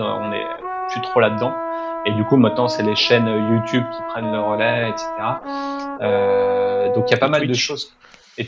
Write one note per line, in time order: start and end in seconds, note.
0.00 0.60 E4
0.61 1.21 F#4
1.21 2.41 E4
2.41 3.01 D#4
3.01 4.20 E4
4.20 4.80 D#4
4.81 5.41 E4
5.42 5.99 C#4
5.99 7.19 B3